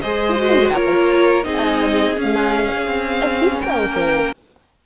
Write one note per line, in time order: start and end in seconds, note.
0.00 0.73 G#3
0.00 0.37 G#4
0.00 0.73 C5
0.00 0.72 D#5
0.37 0.74 F#4
0.73 1.45 A#3
0.73 1.43 F4
0.73 1.45 A#4
0.73 1.44 C#5
1.43 2.17 C4
1.43 2.15 D#4
1.43 3.63 G#4
1.43 2.16 D#5
2.17 2.86 C#4
2.17 4.33 C#4
2.17 3.61 F5
2.86 3.58 C4
3.61 4.33 A#3
3.61 4.33 A#4
3.61 4.33 G5